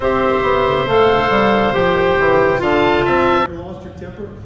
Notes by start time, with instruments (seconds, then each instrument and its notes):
0.00 bassoon C4, clarinet G4, oboe C5, flute E5
0.42 bassoon B3
0.86 bassoon A3, clarinet A4, flute F5
1.29 bassoon G3
1.72 bassoon F3, clarinet G4, flute G5
2.18 bassoon E3
2.58 bassoon D3, clarinet F4, oboe F5, flute A5
3.05 bassoon C4, oboe E5